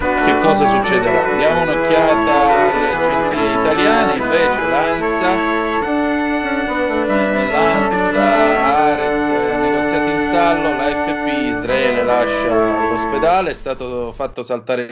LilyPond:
<<
  \new Staff \with { instrumentName = "trumpet" } { \time 4/4 \tempo 4 = 144 b'4. cis''8 d''8 e''8 b'4~ | b'4 cis''4 b'2 | a'2 b'2 | cis''2 fis''2~ |
fis''4 e''2 d''8 e''8~ | e''4 fis''2.~ | fis''1 | e''4 d''4 cis''2 | }
  \new Staff \with { instrumentName = "flute" } { \time 4/4 fis'4 g'4 a'2 | gis'4 a'2 gis'4 | e'4 fis'4 e'8 fis'8 gis'4 | a'1 |
b'2 a'4. b'8 | a'1~ | a'1 | b'2 a'2 | }
  \new Staff \with { instrumentName = "cello" } { \time 4/4 d'4. e'8 fis'2 | e'2 fis'8 d'8 b8 e'16 d'16 | cis'4 d'8 cis'8 b4 e'4~ | e'2 d'2~ |
d'2 cis'4 d'4~ | d'8 cis'8 d'2.~ | d'1 | b4 e'2. | }
  \new Staff \with { instrumentName = "bassoon" } { \time 4/4 b8 a8 g4 fis8 e8 d8 b,8 | e4 a,8 cis8 d8 b,8 e4 | a,4 d4 gis4 e4 | a2 d'4. cis'8 |
b8 a8 g4 a8 g8 fis8 g8 | a4 d2.~ | d2 d'2 | gis2 a2 | }
>>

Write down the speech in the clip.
che cosa succederà. Diamo un'occhiata alle agenzie italiane, invece l'ANSA eh, Lanza, Arez, negoziati in stallo, la FP Israele lascia l'ospedale, è stato fatto saltare